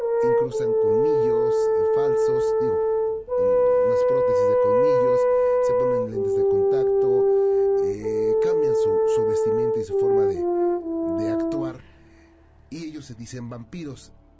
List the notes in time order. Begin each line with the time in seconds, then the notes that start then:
0.00 A#4
0.51 A4
3.27 B4
6.12 G4
8.02 A4
9.88 G4
10.33 F4
10.80 E4